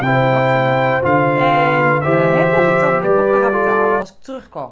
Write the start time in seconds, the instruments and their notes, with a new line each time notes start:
0.00 tuba C3, trombone E4, horn C5, trumpet G5
1.02 tuba D3, trombone F4, trumpet F5
1.54 horn B4
2.01 tuba E3, trombone G4, horn C5, trumpet E5
2.56 tuba F3
3.02 tuba G3, horn B4, trumpet D5
3.52 trombone F4, horn A4